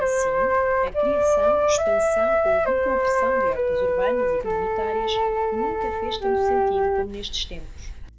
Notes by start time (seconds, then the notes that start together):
0.00 C5
0.93 D5
1.77 E5
2.65 C5
3.54 B4
4.43 A4
6.20 G4